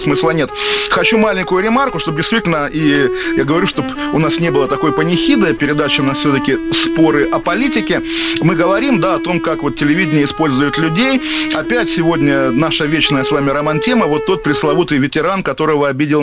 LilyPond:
\new Staff \with { instrumentName = "viola" } { \time 4/4 \tempo 4 = 129 fis'4 gis'4 a'4 gis'4~ | gis'2 fis'4 e'8 d'8 | c'8 d'8 e'8 fis'8 g'4 e'4 | d'2 e'2 |
dis'4 e'2.~ | e'4 dis'4 gis'2 | dis'4 e'2~ e'8 dis'8 | gis'4 a'2 gis'8 fis'8 | }